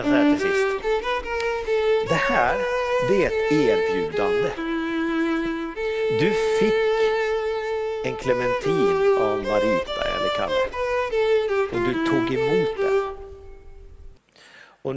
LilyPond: \new Staff \with { instrumentName = "violin" } { \time 4/4 \tempo 4 = 146 d'4 g'4 a'8 b'8 ais'4 | a'4 cis''4 b'2 | a'2 gis'4 e'4~ | e'2 a'2~ |
a'1 | b'4 g'2 c''4 | d''4. c''8 b'4 a'4 | g'8 f'8 e'4 a'4 g'4 | }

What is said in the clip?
jag så här till sist. Det här det är ett erbjudande. Du fick en clementin av Marita eller Kalle och du tog emot den. Och